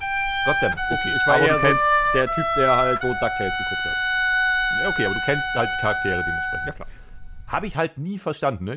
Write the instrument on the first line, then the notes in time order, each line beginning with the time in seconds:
oboe
0.00 G5
0.76 F#5
1.49 D5
2.25 E5
2.99 F#5